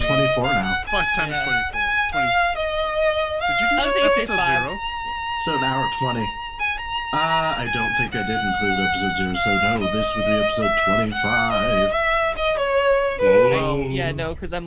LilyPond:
\new Staff \with { instrumentName = "violin" } { \time 4/4 \tempo 4 = 141 dis''4 f''8 fis''8 gis''4 fis''4 | gis''4 f''4 dis''2 | f''4 cis''4 gis''4 ais''4~ | ais''2.~ ais''8 gis''8 |
ais''2 gis''4 fis''4~ | fis''2 f''4 dis''4~ | dis''4 e''4 fis''4 dis''4 | e''4 dis''8 cis''4. b'4 | }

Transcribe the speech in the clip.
20 24 now. 5 times Yeah. 24 20 did you do I don't think you say episode five. zero So, an hour 20. Uh, I don't think I did include episode zero, so no, this would be episode 25. 25 Whoa. Oh yeah, no, because I'm